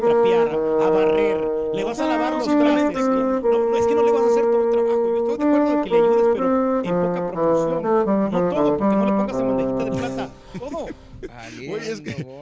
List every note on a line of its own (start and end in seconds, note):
0.00 0.49 A#3
0.49 1.95 D#3
1.96 2.45 D#4
2.45 2.92 D4
2.92 3.41 C4
3.42 5.37 A#3
5.37 5.85 D4
5.89 6.36 A#3
6.36 6.84 C4
6.84 7.32 F3
7.33 7.81 E3
7.81 8.04 A3
8.04 8.29 G3
8.31 8.53 F3
8.53 8.77 D3
8.78 9.27 G3
9.30 10.27 C3